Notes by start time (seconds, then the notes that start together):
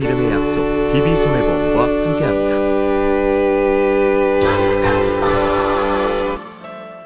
0.00 D3 D4 F#4 A4
2.20 G3 G4 B4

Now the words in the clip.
이름의 약속 DB손해보험과 함께합니다. 잠깐